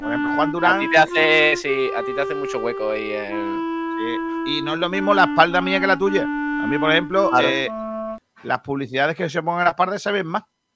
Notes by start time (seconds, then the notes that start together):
0.00 D4
0.55 E4
1.07 F4
1.64 G4
3.27 E4
4.90 D4
5.46 C#4
6.01 D4
7.11 E4
7.63 A3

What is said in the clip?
Por ejemplo, Juan A Durán. ti te hace, sí, a ti te hace mucho hueco ahí. Sí, Y no es lo mismo la espalda mía que la tuya. A mí, por ejemplo, Claro. eh, las publicidades que se pongan en la espalda se ven más.